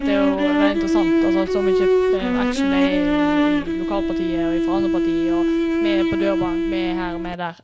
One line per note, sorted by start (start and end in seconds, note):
0.00 0.37 C#4
0.38 0.74 D4
0.74 1.46 E4
1.46 2.19 F#4
2.21 2.54 B3
2.54 2.90 C#4
2.90 3.63 D4
3.66 7.32 E4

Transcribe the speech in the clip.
Det er jo veldig interessant. Altså, så mye eh, action det er i, i lokalpartiet og fra andre partier. Og vi er på dørbank, vi er her, og vi er der.